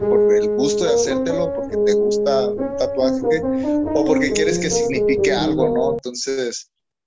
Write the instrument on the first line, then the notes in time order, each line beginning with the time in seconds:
tuba
0.00 G#3
0.85 A#3
1.09 C4
1.28 C#4
1.70 G#3
2.58 C#4
3.00 C4
3.23 A#3
3.42 C4
3.63 D4
3.86 D#4
4.05 C4
4.30 G#3
4.48 F3
4.70 A#3
4.93 G#3
5.17 G3
5.36 D#3
5.59 A#3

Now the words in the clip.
por el gusto de hacértelo, porque te gusta un tatuaje o porque quieres que signifique algo, ¿no? Entonces,